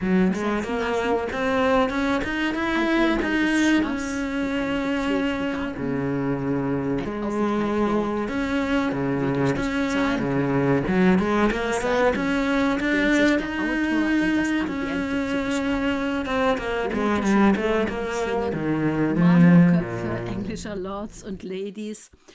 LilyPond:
\new Staff \with { instrumentName = "cello" } { \time 4/4 \tempo 4 = 94 fis8 gis8 ais4 c'4 cis'8 dis'8 | e'4 dis'4 cis'2~ | cis'4 cis2 gis4~ | gis4 cis'4 cis4 cis'4 |
cis4 fis8 gis8 ais8 b8 cis'4 | d'4 dis'2 cis'4~ | cis'4. c'8 ais8 gis8 g8 a8 | ais4 dis4 f4 ais,4 | }